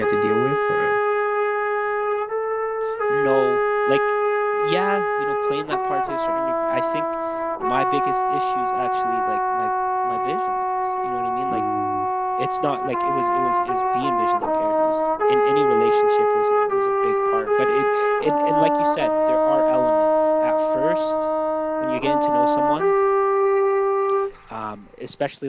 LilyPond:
\new Staff \with { instrumentName = "trombone" } { \time 4/4 \tempo 4 = 79 gis'2. a'4 | gis'2.~ gis'8 fis'8 | e'2 fis'2~ | fis'1~ |
fis'4 f'4 fis'8 f'8 dis'4 | gis'2 g'4 gis'4 | d'4 dis'2.~ | dis'4 d'4 g'2 | }